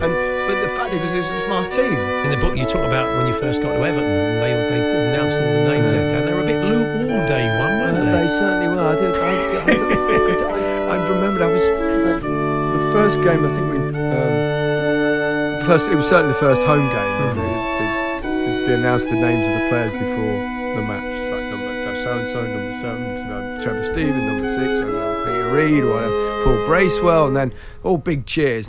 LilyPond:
<<
  \new Staff \with { instrumentName = "oboe" } { \time 4/4 \tempo 4 = 70 d''4 cis''4 d''4 e''4 | fis''1~ | fis''16 g''4 fis''4 e''4 d''8.~ | d''16 e''2 d''4.~ d''16~ |
d''16 fis''2. gis''8.~ | gis''16 a''4 fis''4 gis''4 fis''8.~ | fis''1 | gis''8 fis''8 e''4 dis''2 | }
  \new Staff \with { instrumentName = "viola" } { \time 4/4 b'4. ais'8 b'4 a'4~ | a'1~ | a'2~ a'8. g'8 fis'8.~ | fis'16 b'4 a'8 e'8 fis'4.~ fis'16~ |
fis'16 a'2 d''4.~ d''16~ | d''16 cis''4 b'2~ b'8.~ | b'2.~ b'8 a'8 | gis'4. ais'8 c''2 | }
  \new Staff \with { instrumentName = "horn" } { \time 4/4 fis'2. e'4 | d'1~ | d'16 e'4 d'4 cis'4 d'8.~ | d'4~ d'16 cis'4 a4.~ a16~ |
a16 d'2 a'4 b'8.~ | b'16 e'4 fis'4 e'4 dis'8.~ | dis'1~ | dis'4 e'8 fis'8 gis'2 | }
  \new Staff \with { instrumentName = "tuba" } { \time 4/4 b4 fis4 b4 cis'4 | d'2 d2~ | d16 cis'4 d'4 a4 b8 a16~ | a16 g4 a4 d4.~ d16~ |
d4~ d16 d'4. cis'8 b8.~ | b16 cis'4 dis'4 e'4 b8.~ | b1 | c'4 cis'4 gis2 | }
>>